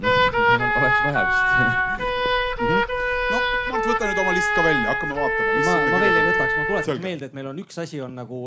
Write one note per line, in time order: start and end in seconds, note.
0.02 0.31 B4
0.32 0.58 A#4
0.58 1.13 G#4
1.13 1.98 F#4
1.98 2.56 B4
2.57 2.86 A#4
2.88 3.72 B4
3.72 4.00 A4
4.00 5.14 G#4
5.15 6.87 A4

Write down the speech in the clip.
noh, oleks vaja vist Mm -hmm. no Mart, võta nüüd oma list ka välja, hakkame vaatama. ma, ma veel ei võtaks, ma tuletaks meelde, et meil on üks asi on nagu,